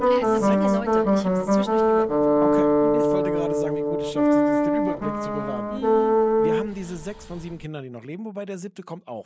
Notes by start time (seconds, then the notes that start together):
0.00 B3
0.20 A3
0.40 G3
0.85 A3
1.04 G3
1.23 F#3
1.46 G3
1.65 A3
2.08 D3
4.13 D4
5.00 G#3
5.81 A3